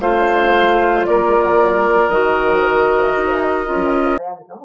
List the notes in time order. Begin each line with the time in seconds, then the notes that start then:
0.00 A3 F4 C5 F5
1.05 A#3 A#4 D5
2.08 D#3 F#4 D#5
3.16 D#4
3.65 C#4 F4